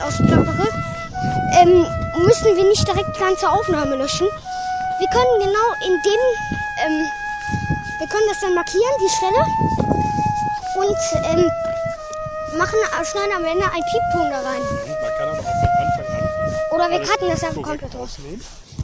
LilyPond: \new Staff \with { instrumentName = "flute" } { \time 4/4 \tempo 4 = 109 e''2 fis''4 e''4~ | e''4 dis''2. | fis''2 gis''2~ | gis''1 |
a''4.~ a''16 gis''4. fis''8 e''16~ | e''4.~ e''16 dis''2~ dis''16~ | dis''4 f''4 cis''4 dis''4 | f''4 dis''2 cis''4 | }